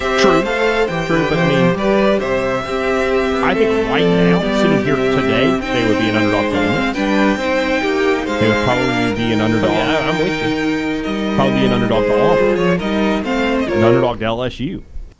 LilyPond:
<<
  \new Staff \with { instrumentName = "violin" } { \time 4/4 \tempo 4 = 136 e''4 f''4 g''2 | d''4 e''2.~ | e''4 d''2 e''4~ | e''8. g''2 f''4 g''16~ |
g''2~ g''8. f''4~ f''16~ | f''8. g''2.~ g''16~ | g''4 dis''2 c''4~ | c''8 cis''8 dis''4 f''8. dis''16 cis''4 | }
  \new Staff \with { instrumentName = "violin" } { \time 4/4 c''2~ c''8 b'8 c''4 | b'4 c''4 g'2 | a'2 g'2~ | g'8. c''2. b'16~ |
b'8. c''4 g'4 c''4 ais'16~ | ais'1~ | ais'2. gis'4~ | gis'4 ais'4 c''4 ais'4 | }
  \new Staff \with { instrumentName = "viola" } { \time 4/4 g'4 a'4 g'2~ | g'2 c'2~ | c'2 b4 c'4~ | c'8. dis'2 d'8 c'8 d'16~ |
d'8. dis'2. d'16~ | d'8. dis'2.~ dis'16~ | dis'1 | f'4 dis'4 c'4 f'4 | }
  \new Staff \with { instrumentName = "cello" } { \time 4/4 c'4 a4 e8 d8 e8 f8 | g4 c4 c'4. b8 | a4 f4 g4 c4~ | c8. c'4 gis2 g16~ |
g8. c'4 ais4 gis4 ais16~ | ais8. dis2.~ dis16~ | dis4 g2 gis4 | g8 f8 g4 a4 ais4 | }
>>